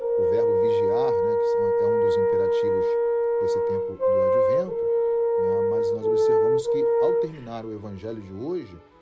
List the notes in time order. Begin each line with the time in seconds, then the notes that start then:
0.00 A#4
3.99 C5
4.68 A#4
6.01 A4
6.64 A#4